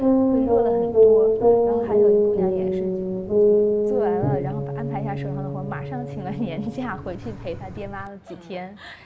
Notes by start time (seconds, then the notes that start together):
0.00 C4
0.46 A#3
0.92 A3
1.40 A#3
1.88 G#3
2.35 F#3
3.28 G#3
4.22 C#3